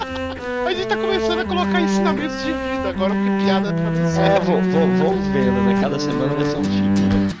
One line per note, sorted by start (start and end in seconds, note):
0.00 0.35 C4
0.38 0.72 B3
0.72 1.44 A3
1.44 2.17 G3
2.19 2.92 C4
2.94 3.65 G3
3.65 4.37 E3
4.37 5.10 F#3
5.14 5.86 G3
5.86 6.58 D3
6.58 7.31 G2